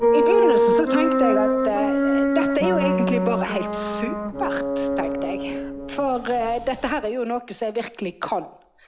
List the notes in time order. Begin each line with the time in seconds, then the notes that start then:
0.00 A#3
0.84 C4
1.72 C#4
2.60 F#3
3.47 G#3
4.31 C#3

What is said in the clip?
I begynnelsen så tenkte jeg at uh, dette er jo egentlig bare helt supert, tenkte jeg. For uh, dette her er jo noe som jeg virkelig kan.